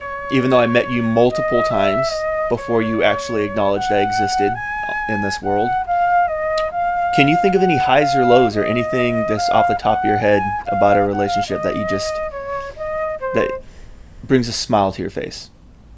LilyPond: \new Staff \with { instrumentName = "flute" } { \time 4/4 \tempo 4 = 141 cis''2. dis''4 | e''4 dis''4 cis''2~ | cis''8. fis''2 gis''4~ gis''16~ | gis''8. fis''4 f''4 dis''4 f''16~ |
f''4.~ f''16 fis''4 f''4~ f''16 | dis''2 f''4 fis''4 | gis''4 f''4 fis''8 f''8 dis''4~ | dis''4 cis''4 dis''4 c''4 | }